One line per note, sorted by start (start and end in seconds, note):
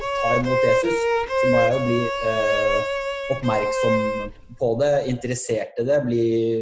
0.00 0.43 C#5
0.44 0.83 C5
0.83 1.26 A#4
1.28 1.70 C5
1.70 3.42 C#5
3.43 4.29 C5